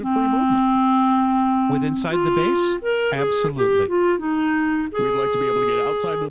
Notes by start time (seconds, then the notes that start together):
0.00 C4
2.09 F4
2.81 A#4
3.15 G#4
3.55 G4
3.88 F4
4.18 D#4
4.91 G#4